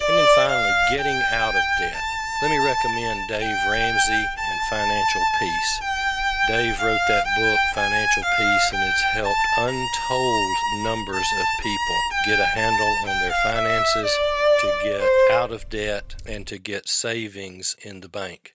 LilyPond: \new Staff \with { instrumentName = "violin" } { \time 4/4 \tempo 4 = 124 d''4 f''4 g''2 | a''2. g''4~ | g''4 a''2. | g''2 f''4 g''4 |
gis''4 f''4 g''4 a''4 | ais''2. a''4 | ais''4 g''4 a''4 g''8 f''8 | e''4 d''2 c''4 | }